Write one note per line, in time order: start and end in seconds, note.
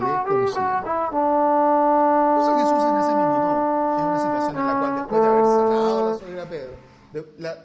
0.00 0.25 F#4
0.25 0.53 G4
0.55 0.82 F#4
0.85 1.11 E4
1.11 4.53 D4
4.53 5.08 C#4
5.10 6.20 A3